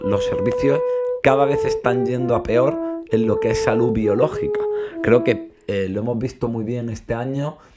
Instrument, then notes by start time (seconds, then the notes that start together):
horn
0.00 B4
1.24 A4
1.83 G4
2.17 F4
2.46 E4
3.09 A4
4.00 G#4
4.15 F#4
4.30 G#4
4.91 E4